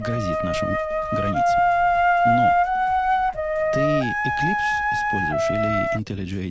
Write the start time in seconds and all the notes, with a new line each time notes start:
0.00 D#5
1.33 F5
2.64 F#5
3.34 D#5
4.00 G#5
5.31 E5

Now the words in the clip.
грозит нашим границам. Но ты Eclipse используешь или IntelliJ